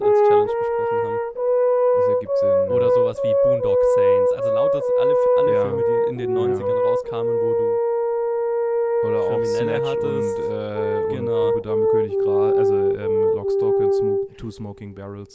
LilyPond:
\new Staff \with { instrumentName = "horn" } { \time 4/4 \tempo 4 = 134 gis'4 ais'2 b'4~ | b'4 cis''4 b'4 cis''4 | b'4.~ b'16 cis''4 b'4~ b'16~ | b'8. ais'4 fis'4 b'4 ais'16~ |
ais'1~ | ais'1 | a'4 ais'4 a'4 g'4~ | g'4 a'4 g'2 | }